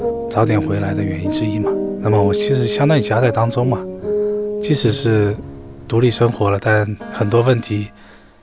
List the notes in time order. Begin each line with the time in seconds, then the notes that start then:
0.00 A#3
0.40 D#3
1.24 D#4
1.61 G3
2.02 G#3
3.20 C#4
3.61 F#3
4.02 G#3
4.83 C#3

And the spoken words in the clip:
早点回来的原因之一嘛。那么我其实相当于夹在当中嘛，即使是独立生活了，但很多问题